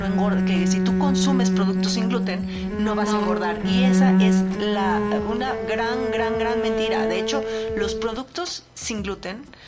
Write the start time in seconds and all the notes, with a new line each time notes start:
0.01 F#3
2.69 G#3
3.62 F#3
4.55 G#3
5.45 A3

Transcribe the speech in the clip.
no engorda, que si tú consumes productos sin gluten, no vas a engordar. Y esa es la, una gran, gran, gran mentira. De hecho, los productos sin gluten